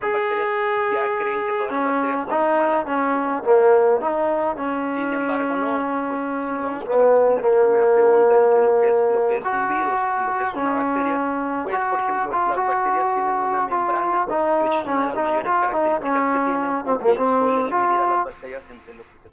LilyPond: \new Staff \with { instrumentName = "trombone" } { \time 4/4 \tempo 4 = 105 gis'2. cis'4 | dis'4 cis'4 ais4 dis'4 | cis'1 | b4 ais2.~ |
ais8 fis'2 cis'4.~ | cis'8 fis'4 f'8 fis'2 | f'4 dis'4 cis'8 dis'8 f'8 dis'8 | cis'4. c'16 ais16 c'4 f'4 | }